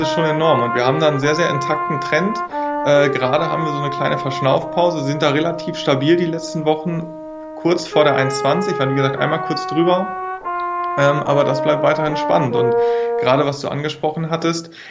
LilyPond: \new Staff \with { instrumentName = "trombone" } { \time 4/4 \tempo 4 = 144 dis'4 f'4 g'4 f'4~ | f'2 d'4 g'4 | f'2. dis'4~ | dis'1~ |
dis'2. gis'4~ | gis'2 fis'2~ | fis'4 f'2 dis'4~ | dis'4 d'4 ais2 | }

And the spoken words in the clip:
ist schon enorm. Und wir haben da einen sehr, sehr intakten Trend. Äh, gerade haben wir so eine kleine Verschnaufpause, sind da relativ stabil die letzten Wochen, kurz vor der 1,20, waren wie gesagt einmal kurz drüber. Ähm, aber das bleibt weiterhin spannend. Und gerade was du angesprochen hattest,